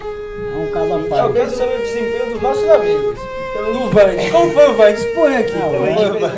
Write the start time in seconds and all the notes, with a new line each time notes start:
0.00 G#4
1.58 A#4
2.36 G#4
3.16 C5
3.95 A#4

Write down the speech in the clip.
É um caso à Eu parte. quero saber o desempenho dos nossos amigos. Então, No Vand. Como foi o Vand? Expõe aqui. Não, Então a gente fez Vand?